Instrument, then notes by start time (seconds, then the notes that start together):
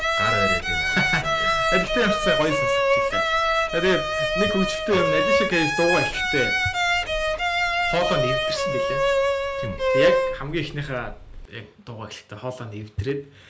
violin
0.00 E5
0.62 F#5
1.24 E5
1.86 D#5
2.49 C#5
3.10 E5
3.68 D#5
4.90 C#5
5.50 G#5
6.13 F#5
6.73 F5
7.06 D#5
7.38 F5
7.99 D#5
8.56 C#5
9.78 C5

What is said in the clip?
гар өрөөд байна гэдэг юм ярьсан. А гэхдээ сайн гоё сонсогдчихлээ. А тэгээд нэг хөгжилтэй юм Алиша Кейс дуугаа эхлэхдээ хоолоо нэвдэрсэн билээ. Тийм үү? Тэг яг хамгийн ихнийхээ яг дуугаа эхлэхдээ хоолоо нэвдрээд